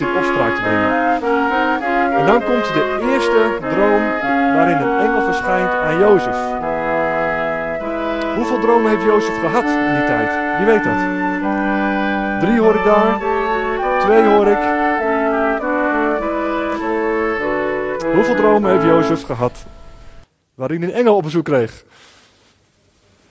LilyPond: <<
  \new Staff \with { instrumentName = "flute" } { \time 4/4 \tempo 4 = 100 cis''4 dis''8 f''8 fis''4 f''4 | dis''4 cis''4 dis''4 f''4 | fis''4 dis''2 e''4~ | e''2 cis''2 |
fis''2 a''4 g''4~ | g''4 a''2 g''4 | fis''4 e''4 d''2 | cis''4 b'2 a'4 | }
  \new Staff \with { instrumentName = "oboe" } { \time 4/4 gis'2 ais'4 gis'8 ais'8 | c''4 ais'4 gis'2 | fis'2. gis'4~ | gis'4 b'4 a'2~ |
a'2. b'4~ | b'4 d''4 cis''4 d''8 e''8 | a'4. g'8 fis'4 b'4 | a'2 gis'4 e'4 | }
  \new Staff \with { instrumentName = "clarinet" } { \time 4/4 f'4 dis'4 cis'8 dis'8 f'8 g'8 | gis'8 fis'8 f'4 dis'4 cis'4~ | cis'4 b2.~ | b4 e'2. |
d'1~ | d'4 a'4 g'8 fis'4 e'8 | d'4 cis'4 d'4 e'4~ | e'4 fis'4 e'8 d'8 cis'4 | }
  \new Staff \with { instrumentName = "bassoon" } { \time 4/4 cis'4 c'4 ais8 c'8 cis'4 | gis4 ais4 c'4 cis'4 | ais4 b4 b,4 e4~ | e4 gis4 a2 |
d'2 fis4 g4~ | g4 fis8 g8 a4 b8 cis'8 | d'4 a4 b8 a8 gis4 | a4 d4 e4 a,4 | }
>>